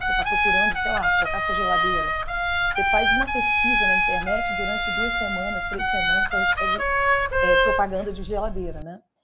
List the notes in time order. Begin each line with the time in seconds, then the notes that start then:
0.00 F#5
0.24 G#5
0.74 F#5
1.02 F5
1.24 D#5
2.27 F5
2.75 G5
3.27 G#5
4.26 F5
5.78 F#5
6.30 F5
6.56 D#5
6.78 C#5
7.31 C5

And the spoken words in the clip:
Você está procurando, sei lá, trocar sua geladeira. Você faz uma pesquisa na internet durante duas semanas, três semanas, você recebe é, propaganda de geladeira, né?